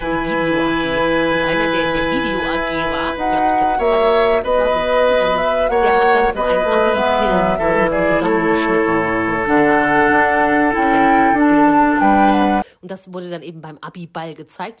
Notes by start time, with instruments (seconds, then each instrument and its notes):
0.00 bassoon E3, clarinet E4, oboe B4, flute G#5
2.52 bassoon E4
3.16 bassoon D#4, clarinet F#4, flute F#5
3.77 bassoon A#3, oboe C#5, flute E5
4.43 bassoon B3, oboe B4, flute D#5
5.37 flute E5
5.69 bassoon A#3, oboe C#5, flute F#5
6.34 bassoon B3, oboe B4, flute D#5
6.64 bassoon A3
6.93 bassoon G#3, clarinet B3, flute E5
7.28 bassoon F#3
7.58 bassoon E3, clarinet E4, oboe A4
7.90 oboe G#4, flute D5
8.20 bassoon A3, oboe A4, flute C#5
8.84 bassoon A2
9.46 bassoon D3, clarinet D4, flute F#5
10.10 bassoon D4
10.72 bassoon C#4, clarinet E4, flute G5
11.32 bassoon D4, clarinet D4
11.39 flute A5
12.00 bassoon G3, oboe B4, flute G5
12.32 flute F#5